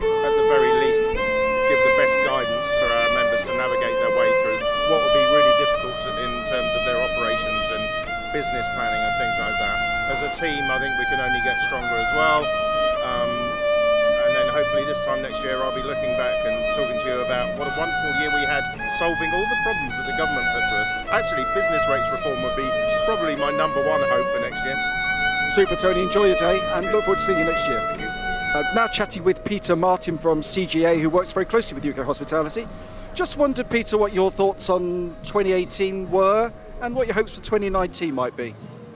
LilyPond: \new Staff \with { instrumentName = "violin" } { \time 4/4 \tempo 4 = 52 a'4 c''4 d''4 c''4 | d''4 dis''2 f''4~ | f''4 g''4~ g''16 f''8 dis''8 d''8.~ | d''4~ d''16 dis''2 fis''8.~ |
fis''16 gis''4 fis''4 e''4 dis''8.~ | dis''16 cis''4 fis''4 dis''4 e''8.~ | e''16 fis''4 dis''2~ dis''8.~ | dis''1 | }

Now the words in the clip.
at the very least, give the best guidance for our members to navigate their way through what will be really difficult to, in terms of their operations and business planning and things like that. As a team, I think we can only get stronger as well. Um, and then hopefully this time next year I'll be looking back and talking to you about what a wonderful year we had solving all the problems that the government put to us. Actually, business rates reform would be probably my number one hope for next year. Super, Tony. Enjoy your day and look forward to seeing you next year. Uh, now chatting with Peter Martin from CGA, who works very closely with UK Hospitality. Just wondered, Peter, what your thoughts on 2018 were and what your hopes for 2019 might be.